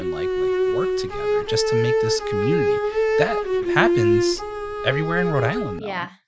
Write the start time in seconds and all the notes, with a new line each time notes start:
0.00 F#4
1.09 G#4
1.47 A4
2.19 G#4
2.91 A4
3.27 G#4
3.45 F#4
3.63 F4
4.38 G#4